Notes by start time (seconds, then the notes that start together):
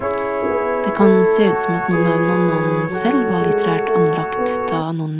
0.00 C#4 E4 G#4 C#5
0.49 B3
0.97 A3 A4
1.45 F#4
1.92 F3 G#4 B4
2.88 F#3 F#4 A4
3.39 G#3
3.86 A3
4.38 B3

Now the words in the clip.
Det kan se ut som at noen av nonnene selv var litterært anlagt, da noen